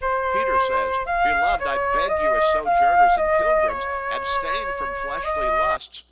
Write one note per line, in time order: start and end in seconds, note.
0.01 1.06 C5
1.06 1.58 F5
1.59 2.08 C#5
2.08 2.61 D#5
2.64 3.17 F5
3.17 3.67 D#5
3.67 5.24 C#5
5.24 5.76 D#5